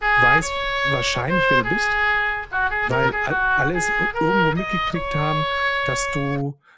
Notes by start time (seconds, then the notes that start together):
0.01 G#4
0.41 C#5
1.28 C5
1.63 G#4
2.51 F#4
2.70 G#4
2.91 A#4
3.12 G#4
3.29 F#4
3.74 G#4
4.14 A#4
4.56 D#5
4.93 C#5